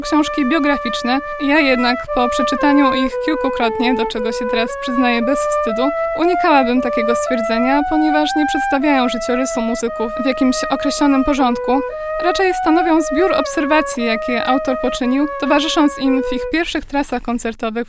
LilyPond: \new Staff \with { instrumentName = "flute" } { \time 4/4 \tempo 4 = 116 d''2. e''4 | d''4 c''4 b'4 a'4 | b'4 cis''4 d''4 e''4 | f''8 e''8 d''4 e''4 fis''4 |
g''4 e''2 dis''4~ | dis''2 b'4 dis''4 | fis''4 dis''4 cis''4 dis''4~ | dis''4 cis''2 b'4 | }